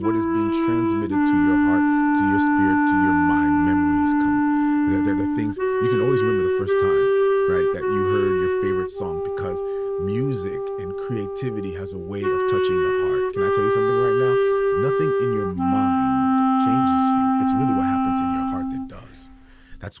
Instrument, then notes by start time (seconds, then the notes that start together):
clarinet
0.00 E4
1.08 D4
5.56 F#4
6.65 G4
7.78 F#4
8.88 G4
12.20 F#4
13.33 G4
15.55 C4